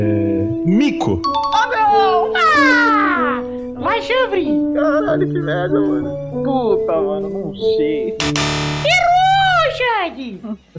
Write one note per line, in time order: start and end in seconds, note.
0.00 1.25 E4
1.25 1.88 C#4
1.90 2.53 A3
2.53 3.15 D4
3.15 3.78 B3
3.80 4.43 C#4
4.44 5.07 D4
5.07 5.68 D3
5.68 6.00 D4
6.01 6.32 C#4
6.32 6.63 B3
6.63 6.94 A3
6.94 7.57 G3
7.60 8.18 A3
8.18 8.81 D3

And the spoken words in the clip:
Mico! Ah! Vai, Chanfre! Caralho, que merda, mano. Puta, mano, não sei. Errou, Xande!